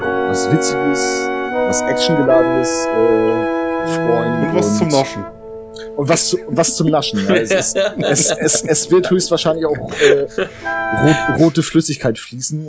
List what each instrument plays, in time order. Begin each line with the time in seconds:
0.00 tuba A#3, trombone C#4, horn F#4, trumpet F#5
1.50 tuba B3, trombone D#4, horn B4
2.29 tuba E4, trombone E4, trumpet G#5
3.80 tuba E3
4.54 tuba A3, horn C#5, trumpet E5
5.33 trombone A4
10.61 trombone E4, trumpet G5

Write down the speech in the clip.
was Witziges, was Actiongeladenes äh, freuen. Und was zum Naschen. Und was, zu, und was zum Naschen. Ja. Es, ist, es, es, es wird höchstwahrscheinlich auch äh, rot, rote Flüssigkeit fließen.